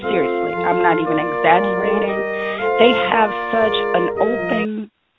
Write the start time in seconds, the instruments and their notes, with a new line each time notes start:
0.00 tuba A3, trombone C4, horn F4, trumpet F5
0.52 tuba F3, trombone F4, horn A4
1.04 tuba A#3, horn A#4, trumpet D5
1.82 tuba A3
2.07 tuba G3, trombone G4, trumpet D#5
2.58 tuba A3, trombone F4, horn C5, trumpet F5
3.08 tuba A#3, horn A#4, trumpet D5
3.61 tuba G#3
4.15 tuba G3, trombone A#3, trumpet D#5
4.37 tuba F3